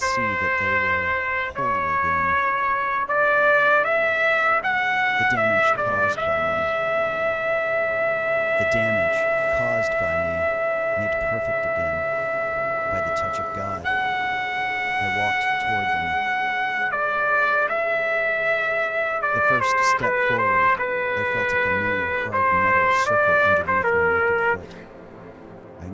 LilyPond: \new Staff \with { instrumentName = "trumpet" } { \time 4/4 \tempo 4 = 78 c''2 cis''2 | d''4 e''4 fis''4 e''8 d''8 | e''1~ | e''1~ |
e''2 fis''2~ | fis''2 d''4 e''4~ | e''4 d''8 c''8 b'8 c''8 b'4~ | b'4 c''4 d''8. c''16 ais'4 | }